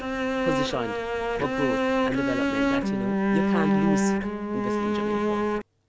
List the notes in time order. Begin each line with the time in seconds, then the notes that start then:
0.00 C4
0.69 A#3
1.42 C4
2.14 C#4
2.82 G3
4.22 G#3